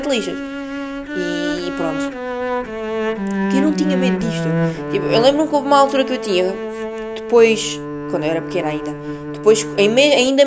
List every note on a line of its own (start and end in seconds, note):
0.00 1.05 C#4
1.06 1.59 D4
1.59 2.12 C#4
2.12 2.65 B3
2.65 3.16 A3
3.16 3.67 G3
3.67 4.20 F#3
4.22 4.74 E3
4.76 5.27 D3
5.27 7.37 A3
7.38 10.27 D3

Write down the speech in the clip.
te lixas. E pronto. Que eu não tinha medo disto. Tipo, eu lembro-me que houve uma altura que eu tinha. Depois, quando eu era pequena ainda. Depois, ainda